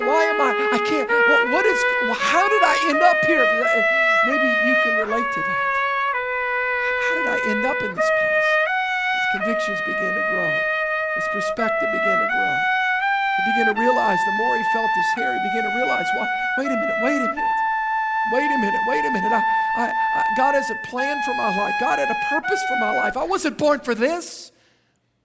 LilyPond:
\new Staff \with { instrumentName = "trumpet" } { \time 4/4 \tempo 4 = 83 gis'4. ais'8 b'4 cis''4 | dis''4 e''4 dis''4 cis''4~ | cis''8 b'2~ b'8 dis''4 | fis''4 dis''2. |
e''4 fis''4 g''4 a''4~ | a''4 fis''2 e''4 | a''1~ | a''4 gis''2 fis''4 | }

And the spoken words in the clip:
Why am I, I can't, what, what is, how did I end up here? Maybe you can relate to that. How did I end up in this place? His convictions began to grow, his perspective began to grow. He began to realize the more he felt his hair, he began to realize, why, wait a minute, wait a minute. Wait a minute, wait a minute. I, I, I, God has a plan for my life. God had a purpose for my life. I wasn't born for this.